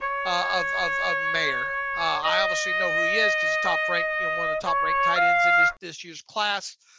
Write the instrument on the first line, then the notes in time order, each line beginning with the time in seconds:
trumpet
0.00 C#5
2.22 D#5
4.64 C#5
5.15 F5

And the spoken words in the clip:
uh, of of of Mayer. Uh, I obviously know who he is because he's top ranked, you know, one of the top ranked tight ends in this this year's class